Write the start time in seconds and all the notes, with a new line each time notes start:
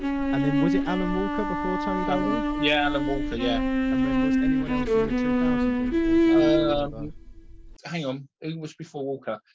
0.00 C#4
0.85 D4
3.37 C4
4.67 B3
4.87 A3
5.09 B3
5.92 E4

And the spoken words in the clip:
And then was it Alan Walker before Tony Dolby? yeah, Alan Walker. Yeah. And when was anyone else in the 2000s, or, or did he Um, hang on, who was before Walker?